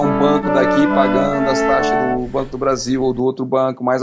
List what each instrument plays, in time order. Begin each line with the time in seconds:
0.00 bassoon G3, clarinet C#4, oboe E4, flute A4
0.40 bassoon F#3, clarinet D4, oboe A4, flute D5
0.83 bassoon G3, oboe B4
0.89 flute E5
1.31 bassoon A3, clarinet C#4, oboe A4
1.74 bassoon D3, clarinet A3, flute F#5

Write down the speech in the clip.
um banco daqui, pagando as taxas do Banco do Brasil ou do outro banco, mais